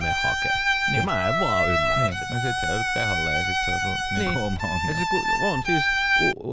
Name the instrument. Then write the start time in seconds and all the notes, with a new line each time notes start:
violin
0.00 G5
1.08 E5
2.11 F#5
4.59 A5
5.64 G5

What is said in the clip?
me hakea. Niin. Ja mä en vaan ymmärrä niin, sitä. no sit sä joudut teholle ja sit se on sun niin. Niin oma ongelma. Ja siis, kun on siis u,